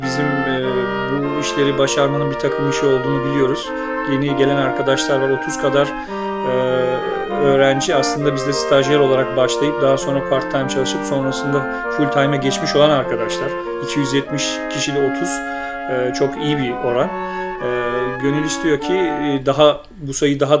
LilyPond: <<
  \new Staff \with { instrumentName = "flute" } { \time 4/4 \tempo 4 = 99 f''4 dis''2 d''4 | dis''4 d''4 c''4 f''4 | g''4. gis''8 ais''4 gis''8. g''16 | f''8 g''8 f''8 dis''4 f''8 dis''8 d''8~ |
d''8 c''4 ais'4 c''4 d''8~ | d''8 dis''8 d''8 c''4 cis''4 dis''8~ | dis''8 f''2~ f''8 fis''4 | a''4 gis''2 fis''4 | }
  \new Staff \with { instrumentName = "oboe" } { \time 4/4 a'4 ais'4 c''4 ais'4~ | ais'2 a'4 ais'4~ | ais'4 c''4 dis''2~ | dis''4 d''8 c''2 ais'8~ |
ais'8 a'4 g'4 f'4.~ | f'8 g'4 a'4 ais'4 gis'8~ | gis'2. a'8 b'8 | cis''4 d''4 cis''4 a'4 | }
  \new Staff \with { instrumentName = "clarinet" } { \time 4/4 c'4 g'4 f'2 | g'4 f'4 dis'4 f'4 | dis'2 g'4 gis'8 g'8 | f'8 dis'8 d'8 g'4 f'4.~ |
f'4 dis'8 d'4 c'4 ais8~ | ais4. f'2 dis'8~ | dis'8 cis'2.~ cis'8 | fis'4. g'8 e'4 d'4 | }
  \new Staff \with { instrumentName = "bassoon" } { \time 4/4 f4 g4 a4 ais4 | dis4 ais4 c'4 d'4 | dis'4 c'4 g4 f4 | g8 gis8 ais8 c'8 ais8 a4 ais8~ |
ais8 f4 g4 a4 ais8~ | ais8 g4 f4 ais4 c'8~ | c'8 cis'2~ cis'8 a8 gis8 | fis4 b4 cis'4 d'4 | }
>>